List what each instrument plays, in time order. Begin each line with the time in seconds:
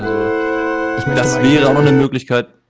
0.00 tuba A3, clarinet E4 F#5, viola C5
1.05 tuba B3, clarinet D#4, viola B4
1.56 viola A4